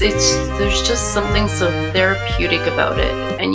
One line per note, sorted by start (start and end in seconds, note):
0.00 0.98 C4
0.00 0.48 D#4
0.00 0.47 G4
0.00 0.48 C5
0.47 0.92 G4
0.47 1.20 C5
0.47 1.21 D#5
0.92 1.40 G#4
0.99 1.44 G#3
1.21 1.45 D5
1.21 1.45 F5
1.44 1.92 D#3
1.44 2.43 A#4
1.44 1.93 D#5
1.44 1.93 G5
1.93 2.42 A#3
1.93 2.92 D5
1.93 2.40 F5
2.40 2.88 B3
2.40 3.39 G4
2.40 2.88 G5
2.88 3.36 C4
2.88 3.39 C5
2.88 3.39 D#5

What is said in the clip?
it's there's just something so therapeutic about it, and